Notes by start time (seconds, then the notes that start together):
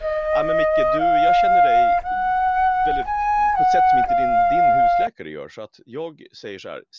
0.00 D#5
0.98 F5
2.02 F#5
3.04 G#5
3.55 F#5
4.06 F5